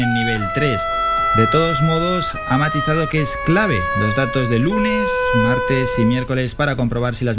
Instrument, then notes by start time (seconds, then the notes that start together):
oboe
0.00 F#5
0.39 E5
2.34 D#5
3.15 C#5
4.69 B4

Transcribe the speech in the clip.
el nivel 3. De todos modos, ha matizado que es clave los datos de lunes, martes y miércoles para comprobar si las